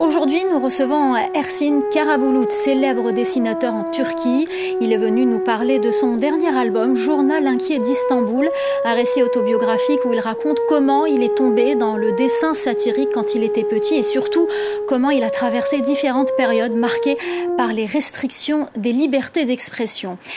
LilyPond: \new Staff \with { instrumentName = "horn" } { \time 4/4 \tempo 4 = 108 fis'2. gis'4~ | gis'4 fis'4 e'2 | fis'2 gis'4 fis'4~ | fis'2 b'4 cis''4 |
b'2~ b'8 ais'4 gis'8~ | gis'4. ais'4 gis'4.~ | gis'2. cis''4~ | cis''4 c''4 ais'4 f'4 | }